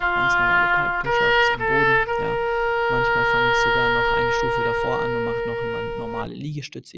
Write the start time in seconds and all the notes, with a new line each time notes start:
0.00 F4
1.04 A#4
1.59 A4
2.07 A#4